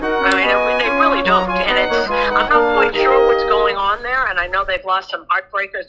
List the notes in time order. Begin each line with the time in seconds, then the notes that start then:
0.00 D#4 F#4 A#4 F#5
0.19 C#4
0.41 B3 D#5 G#5
0.82 C#4 F4 C#5
1.24 F#3 F#4 A#5
1.46 F4 G#5
1.66 B3 D#4 D#5 F#5
1.86 A#3 C#5
2.04 G#3 F4 B4 G#5
2.29 D#4 F#5
2.48 A#3 D4 A#4 F5
2.73 G#4
2.91 D#3 A#3 G4 D#5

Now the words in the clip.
I mean, they really don't, and it's. I'm not quite sure what's going on there, and I know they've lost some heartbreakers.